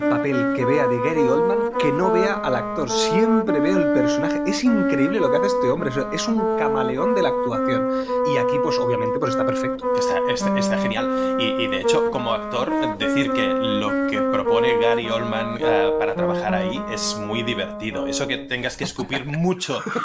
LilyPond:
\new Staff \with { instrumentName = "bassoon" } { \time 4/4 \tempo 4 = 104 d'8 cis'8 b4 ais4 b8 a8 | gis4 a4 d'2 | cis'4 b4 gis4 a4 | b4 c'4 b2 |
c'4 b4 g4 c'4~ | c'8 ais8 gis4 dis'8 cis'8 c'4 | cis'8 c'8 ais4 gis4 dis4 | f8 fis8 gis2 cis4 | }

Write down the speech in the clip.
papel que vea de Gary Oldman que no vea al actor. Siempre veo el personaje. Es increíble lo que hace este hombre. Es un camaleón de la actuación. Y aquí, pues obviamente, pues está perfecto. Está, está, está genial. Y, y, de hecho, como actor, decir que lo que propone Gary Oldman uh, para trabajar ahí es muy divertido. Eso que tengas que escupir mucho